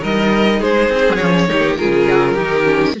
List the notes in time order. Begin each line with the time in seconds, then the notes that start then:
0.00 G3 D#4 A#4 D#5
0.59 G#3 G#4 C5
0.89 C4
1.14 F3 C#4 C#5
1.47 D#3 D#4 G4
1.77 C#3 F4 G#4 A#4
2.33 D#3 D#4 G4
2.63 C#4